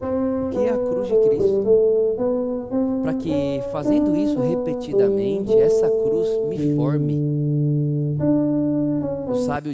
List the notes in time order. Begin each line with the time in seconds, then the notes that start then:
0.01 C4
0.54 B3
1.09 A3
1.38 G3
1.64 A3
2.17 B3
2.70 C4
3.28 C#4
3.84 D4
4.35 B3
4.91 G3
5.47 A3
6.55 D3
8.19 D4
9.01 C#4
9.26 B3